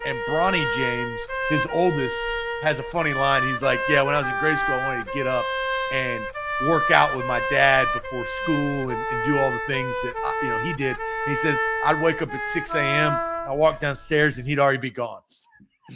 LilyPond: \new Staff \with { instrumentName = "oboe" } { \time 4/4 \tempo 4 = 142 ais'2. c''4 | ais'2. d''4~ | d''8 c''4 b'8 g'2 | c''2. d''4~ |
d''4 c''4 d''4 c''4~ | c''4 a'2 b'4 | a'4. gis'8 a'2~ | a'4 gis'4 e'2 | }